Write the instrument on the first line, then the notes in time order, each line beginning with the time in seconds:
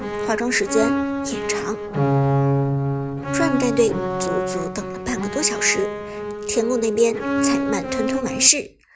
double bass
0.00 G#3
0.65 C#4
1.31 G#3
1.95 C#3
3.23 C#4
3.91 F#3
5.20 G#3
7.19 C#4
7.83 C4